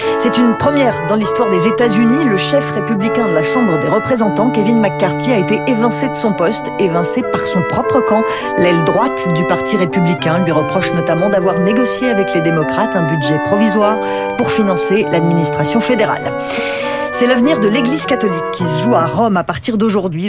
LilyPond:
<<
  \new Staff \with { instrumentName = "trumpet" } { \time 4/4 \tempo 4 = 100 a'4. b'8 cis''4 d''4~ | d''4 e''2 fis''4~ | fis''1 | e''4 c''4 d''4 e''4~ |
e''8 f''8 g''2 d''4 | g''4 a''2 g''4~ | g''4 fis''2. | d''4 cis''8 d''16 e''16 cis''4 b'4 | }
  \new Staff \with { instrumentName = "horn" } { \time 4/4 e'4 fis'8 gis'8 a'2~ | a'1~ | a'2. b'4~ | b'4 a'4 g'2~ |
g'4 c''2 b'4 | d''4 e''4 d''4 b'4 | a'2. cis''4~ | cis''8 b'4 ais'16 gis'16 ais'4 fis'4 | }
  \new Staff \with { instrumentName = "trombone" } { \time 4/4 cis'4 d'4 e'4 fis'4~ | fis'4 cis'2 d'4~ | d'1 | e'2 d'4 c'4~ |
c'8 d'8 e'8 f'8 g'2~ | g'2 fis'4 d'4 | cis'4 d'2 cis'4 | d'8 fis'8 g'8 cis'8 fis'8 e'8 dis'4 | }
  \new Staff \with { instrumentName = "tuba" } { \time 4/4 a4 d4 a4 d4~ | d4 a2 d4~ | d2 d'8 cis'8 b8 a8 | gis4 a4 b4 c'4~ |
c'4 c8 d8 e8 f8 g4 | b4 c'4 d'4 g4 | a4 d4 d'8 cis'8 b8 ais8 | b4 e4 fis4 b,4 | }
>>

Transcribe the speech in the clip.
C'est une première dans l'histoire des États-Unis. Le chef républicain de la Chambre des représentants, Kevin McCarthy, a été évincé de son poste, évincé par son propre camp. L'aile droite du Parti républicain lui reproche notamment d'avoir négocié avec les démocrates un budget provisoire pour financer l'administration fédérale. C'est l'avenir de l'Église catholique qui se joue à Rome à partir d'aujourd'hui.